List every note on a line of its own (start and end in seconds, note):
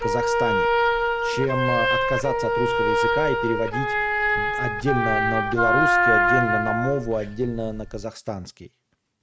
0.00 1.48 A#4
1.48 2.22 C5
2.23 3.71 A#4
3.71 4.82 G#4
4.85 5.55 G4
5.55 7.03 F4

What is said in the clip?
Казахстане, чем э, отказаться от русского языка и переводить отдельно на белорусский, отдельно на мову, отдельно на казахстанский.